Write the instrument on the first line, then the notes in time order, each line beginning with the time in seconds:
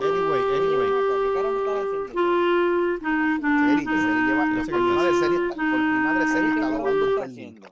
clarinet
0.00 G4
2.13 F4
3.00 D#4
3.39 D4
3.83 D#4
4.68 F4
5.55 D#4
6.81 G4